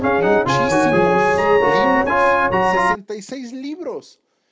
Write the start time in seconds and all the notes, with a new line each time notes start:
0.00 C#4 G#4 F5
0.22 D#4 F#5
0.45 C#3 F4 C#5 G#5
0.67 D#3 F#4
0.92 F3 G#4
1.13 F#3
1.36 G#3 A#5
1.61 A#3 F#4
1.81 C4
2.05 C#4 F4 G#5
2.51 F#3 F#4 A#5
2.76 F4